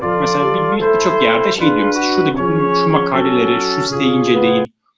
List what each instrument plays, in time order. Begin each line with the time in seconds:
0.00 tuba F3, trombone F4, horn A4, trumpet D5
0.40 tuba G3
0.80 tuba A3, trombone E4, trumpet C5
1.59 tuba D4, trombone F4, horn G#4, trumpet B4
1.94 trombone F#4, horn F#4
2.35 tuba F3, trombone C#4, horn G#4, trumpet C#5
3.12 tuba F#3, horn F#4, trumpet A4
3.89 tuba C#3, horn F4, trumpet G#4
4.30 trombone B3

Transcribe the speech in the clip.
mesela birçok bir, bir yerde şey diyor mesela şurada gidin şu makaleleri, şu siteyi inceleyin.